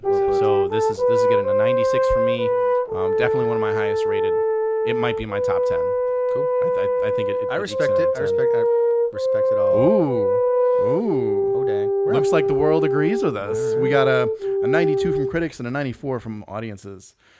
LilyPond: \new Staff \with { instrumentName = "horn" } { \time 4/4 \tempo 4 = 125 g'4. a'8 b'4 c''4~ | c''4 b'4 a'2~ | a'2. b'4~ | b'1 |
c''4 ais'2 c''4~ | c''4 b'2 g'4~ | g'1 | a'2 g'2 | }